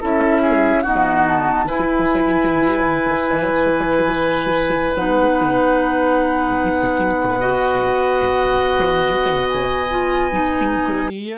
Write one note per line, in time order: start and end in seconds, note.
0.00 0.84 C#4
0.00 0.83 E4
0.00 0.41 A4
0.00 0.82 E5
0.41 0.82 G#4
0.82 1.67 B3
0.82 1.67 D#4
0.82 1.65 F#4
0.82 1.23 F#5
1.27 1.68 A5
1.66 3.30 E4
1.66 4.96 E4
1.66 7.40 B4
1.66 4.95 G#5
3.30 4.94 E3
4.95 11.10 B3
4.95 7.39 D#4
4.95 9.47 F#5
7.39 9.86 F#4
7.39 11.09 D#5
9.49 11.10 G#5
9.90 10.31 F4
10.31 11.10 D#4